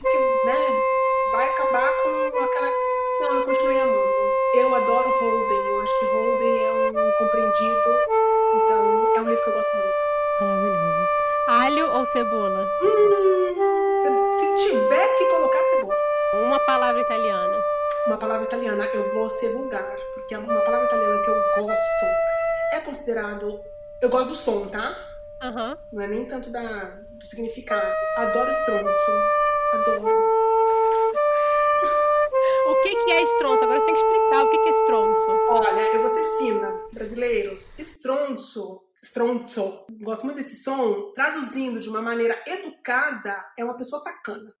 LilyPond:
\new Staff \with { instrumentName = "saxophone" } { \time 4/4 \tempo 4 = 52 c''2 b'4 c''4~ | c''2 d''4 a'4 | d''2.~ d''8. g'16~ | g'8. c''4 d''2 c''16~ |
c''4.~ c''16 d''4 e''4 d''16~ | d''1 | dis''4 d''4 a'4 d''4 | c''8 ais'8 a'2. | }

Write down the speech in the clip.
Porque, né, vai acabar com aquela... Não, eu continuei amando. Eu adoro Holden, eu acho que Holden é um incompreendido, então é um livro que eu gosto muito. Maravilhoso. Alho ou cebola? Hum, se, se tiver que colocar cebola. Uma palavra italiana uma palavra italiana, eu vou ser vulgar, porque uma palavra italiana que eu gosto é considerado. Eu gosto do som, tá? Uhum. Não é nem tanto da, do significado. Adoro stronzo. Adoro. O que, que é estronço? Agora você tem que explicar o que, que é estronço. Olha, eu vou ser fina, brasileiros. Estronço stronzo, gosto muito desse som, traduzindo de uma maneira educada, é uma pessoa sacana.